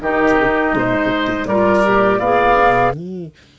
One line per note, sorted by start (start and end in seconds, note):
0.00 0.72 D#3
0.00 1.48 D#4
0.00 0.75 G4
0.00 1.46 D#5
0.72 1.45 G#3
0.72 1.47 C5
1.46 2.18 G3
1.46 1.83 F4
1.46 2.19 A#4
1.46 2.19 D5
1.83 2.20 G4
2.18 2.91 B3
2.18 2.94 G#4
2.18 2.92 D5
2.18 2.92 F5